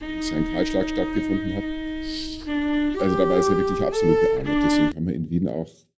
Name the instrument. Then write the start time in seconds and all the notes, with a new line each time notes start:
viola
0.01 D#4
2.46 D4
2.94 G4
3.92 A4
4.46 D4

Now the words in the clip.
so ein Kahlschlag stattgefunden hat. Also da war es ja wirklich absolute Armut. Deswegen haben wir in Wien auch